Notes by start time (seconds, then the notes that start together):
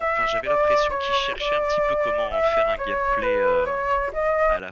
0.00 E5
0.45 D5
0.89 C#5
1.39 D5
2.30 E5
2.78 C#5
3.22 B4
3.65 C#5
4.13 D#5